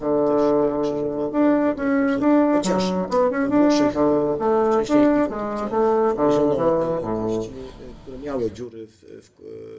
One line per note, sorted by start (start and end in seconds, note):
0.00 1.31 D3
1.31 1.75 D4
1.75 2.19 C#4
2.19 2.63 D4
2.63 3.07 F#3
3.09 3.30 B3
3.30 3.49 C#4
3.49 3.93 D4
3.93 4.37 D3
4.39 4.83 A3
4.87 5.29 D4
5.29 5.70 G#3
5.70 6.14 A3
6.15 6.56 D3
6.56 7.00 E3
7.02 7.46 A2